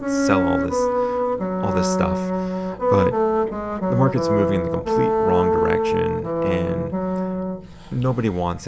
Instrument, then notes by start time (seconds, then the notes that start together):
bassoon
0.00 C#4
0.68 B3
1.39 F#3
2.78 B3
3.10 A3
3.50 G#3
3.80 F#3
4.13 E3
4.84 A3
6.22 E3
6.90 F#3